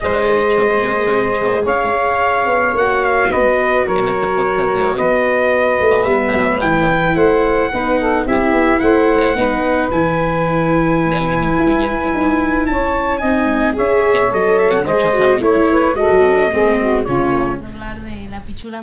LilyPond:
<<
  \new Staff \with { instrumentName = "trumpet" } { \time 4/4 \tempo 4 = 109 dis''2. f''4~ | f''4 fis''8 f''8 dis''4 cis''4~ | cis''4 dis''2 e''4 | g''4 fis''2 e''4 |
fis''2 gis''2~ | gis''2. a''4 | gis''4 e''4 dis''8 e''16 fis''16 dis''4 | cis''4 dis''2 cis''4 | }
  \new Staff \with { instrumentName = "saxophone" } { \time 4/4 c''2. cis''4~ | cis''2 b'4 ais'4~ | ais'4 b'2.~ | b'4 c''4 b'8 a'8 g'4 |
c''4 b'2.~ | b'2. cis''4 | dis''4 cis''2 c''4 | cis''8 b'8 a'4 gis'8 fis'8 f'4 | }
  \new Staff \with { instrumentName = "viola" } { \time 4/4 gis'1~ | gis'4 fis'2.~ | fis'2. b4 | e'2 dis'4 e'4~ |
e'4 dis'4 e'2~ | e'1 | dis'4 gis'4 a'4 gis'8 fis'8 | e'4 fis'4 c'4 cis'4 | }
  \new Staff \with { instrumentName = "tuba" } { \time 4/4 gis2. cis'4~ | cis'8 b8 ais4 b4 fis4~ | fis4 b4. a8 g8 fis8 | e4 a4 b4 c'8 b8 |
a4 b4 e2~ | e4 e'4 dis'4 cis'4 | c'4 cis'4 fis4 gis4 | a4 gis16 fis8. gis4 cis4 | }
>>